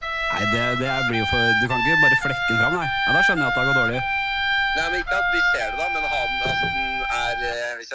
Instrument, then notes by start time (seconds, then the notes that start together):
oboe
0.01 E5
0.84 F5
1.12 G5
1.69 A5
2.21 F5
2.81 G5
3.35 F5
3.92 G5
5.06 F5
5.58 G5